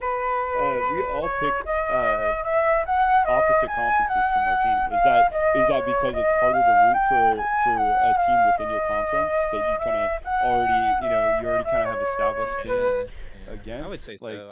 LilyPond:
\new Staff \with { instrumentName = "flute" } { \time 4/4 \tempo 4 = 147 b'2. cis''4 | dis''2 e''4 fis''4 | dis''4 gis''4 fis''2 | f''4 dis''4 cis''4 dis''4 |
f''4 g''4 gis''4 fis''4 | f''4 dis''2. | e''4 fis''2 e''4 | dis''8 e''8 cis''2 b'4 | }